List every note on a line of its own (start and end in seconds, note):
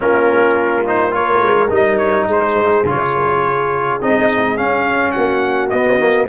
0.00 1.41 A#3
0.00 0.84 C#4
0.00 1.15 F4
0.00 0.86 A#4
0.86 1.11 D#4
0.86 1.13 C5
1.11 1.68 F4
1.11 2.28 A#4
1.11 1.71 C#5
1.41 1.69 G#3
1.70 2.26 G3
1.70 2.84 D#4
1.70 1.97 D#5
1.97 2.26 C#5
2.26 2.83 G#3
2.26 5.13 G#4
2.26 2.88 C5
2.84 3.99 C#3
2.84 4.00 F4
2.84 4.01 C#5
4.01 4.57 C4
4.01 4.56 D#4
4.01 4.57 D#5
4.56 5.71 C#4
4.56 5.14 C#4
4.56 5.11 F5
5.11 5.72 A#3
5.11 6.26 F#4
5.11 5.68 F#5
5.69 5.99 B3
5.69 6.26 B3
5.69 6.26 D#5
5.99 6.26 A#3